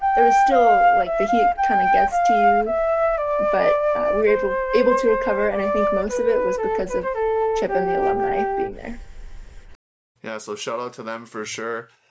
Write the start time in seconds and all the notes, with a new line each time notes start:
0.00 G5
0.50 F5
1.05 E5
1.27 F5
1.57 G5
2.10 F5
2.65 E5
3.17 D5
4.26 C5
5.51 D5
6.09 B4
6.57 A4
6.88 B4
7.02 C5
7.14 A4
7.67 G4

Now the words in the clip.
There was still like the heat kind of gets to you, but uh, we were able able to recover and I think most of it was because of Chip and the alumni being there. Yeah, so shout out to them for sure.